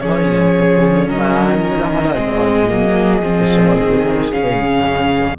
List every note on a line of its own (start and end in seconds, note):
0.00 1.07 F3
0.00 2.13 C#4
0.00 1.07 G#4
0.00 1.08 C#5
1.07 1.61 F#3
1.07 2.14 A#4
1.07 4.31 D#5
1.61 2.14 D#3
2.13 2.70 G#3
2.13 2.67 C4
2.13 5.35 G#4
2.68 3.22 F#3
2.68 3.21 A#3
3.22 3.76 F3
3.22 4.29 C4
3.78 4.32 D#3
4.31 5.35 C#3
4.31 5.35 C#4
4.31 5.35 F5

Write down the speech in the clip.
هایی که عموما در حالت عادی اشتغال زایی درش خیلی کم انجام